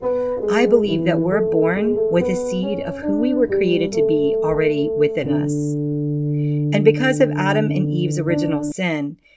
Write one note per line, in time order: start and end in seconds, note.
0.02 0.41 B3
0.41 0.84 G#3
0.87 1.30 E3
1.30 1.73 A3
1.75 1.95 G#3
1.95 2.17 A3
2.19 2.61 B3
2.61 3.02 C#4
3.02 3.45 D4
3.48 3.92 G3
3.92 5.23 A3
5.23 8.27 D3
8.27 8.71 D4